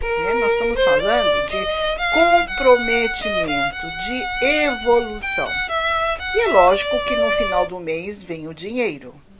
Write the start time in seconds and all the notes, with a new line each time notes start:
0.01 A#4
0.75 C5
0.99 D5
1.49 D#5
1.97 F5
2.47 F#5
3.21 D#5
3.47 F5
3.72 F#5
5.22 G5
5.46 F#5
5.68 E5
6.19 F#5
6.44 E5
6.69 D5